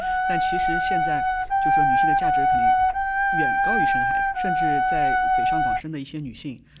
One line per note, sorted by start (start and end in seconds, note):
0.00 1.45 F#5
1.49 2.19 G5
2.19 2.91 F#5
2.92 4.33 G5
4.33 5.78 F#5